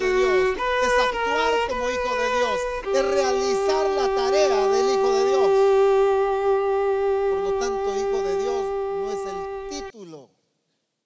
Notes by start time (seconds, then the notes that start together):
0.00 F#4
0.57 B4
1.12 A#4
1.70 B4
2.84 G4